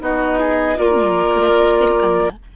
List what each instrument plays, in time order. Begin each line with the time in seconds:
0.00 bassoon B3, clarinet D#4, oboe F#4, flute D#5
0.39 oboe G#4
0.77 bassoon A#3, clarinet F4, oboe A#4, flute D5